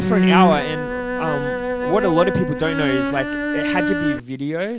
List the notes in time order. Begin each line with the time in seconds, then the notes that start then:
0.00 F#3
0.55 B3
2.62 C#4
3.14 D4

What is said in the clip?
for an hour. And um, what a lot of people don't know is like, it had to be video.